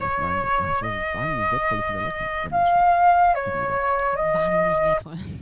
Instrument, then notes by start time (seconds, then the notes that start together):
flute
0.00 C#5
0.82 D#5
2.51 F5
3.34 C#5
4.16 D#5